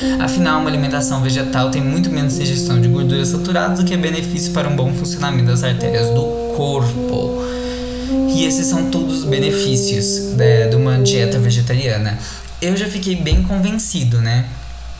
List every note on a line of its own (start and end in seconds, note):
0.00 2.31 C4
2.31 5.77 F3
5.77 6.93 A#3
6.93 8.06 B3
8.06 9.22 C4
9.24 10.36 G3
10.36 10.94 A3
10.95 11.52 G3